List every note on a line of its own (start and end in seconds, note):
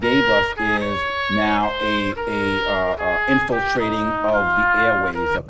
0.01 0.55 A#4
0.56 0.80 G#4
0.80 1.61 C#5
1.61 2.15 C5
2.15 2.97 A#4
2.97 3.51 G#4
3.51 3.78 G4
3.78 4.32 D#4
4.32 5.13 F4
5.14 5.39 A#4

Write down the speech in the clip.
gave us is now a a uh, uh, infiltrating of the airways, a,